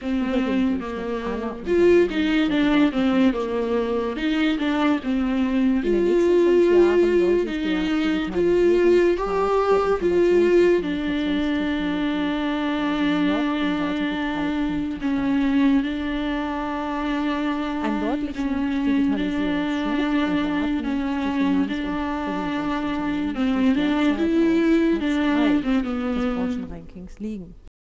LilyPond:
\new Staff \with { instrumentName = "viola" } { \time 4/4 \tempo 4 = 72 c'4 ais4 f'8 dis'8 d'8 c'8 | ais4 dis'8 d'8 c'4 f'4~ | f'4 dis'4 f'4 g'4 | f'4 d'2.~ |
d'2 cis'4 d'4~ | d'2 cis'4 d'4~ | d'4 cis'4 d'2 | c'8 d'8 e'4 d'8. c'16 b4 | }